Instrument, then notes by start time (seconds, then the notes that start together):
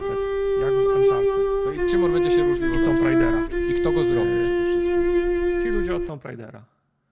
viola
0.00 G4
1.75 F4
2.60 E4
3.51 F4